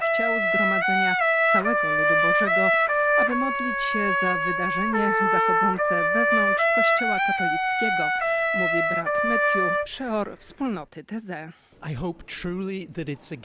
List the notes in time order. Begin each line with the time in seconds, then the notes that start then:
0.00 E5
0.81 F#5
1.20 E5
1.64 D5
2.46 E5
2.88 D5
3.30 C#5
4.92 A4
5.77 D5
6.58 E5
6.98 F#5
7.18 G5
7.38 F#5
8.20 E5
9.05 D5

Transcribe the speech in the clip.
chciał zgromadzenia całego ludu Bożego, aby modlić się za wydarzenie zachodzące wewnątrz Kościoła katolickiego, mówi brat Matthew, przeor wspólnoty Teze.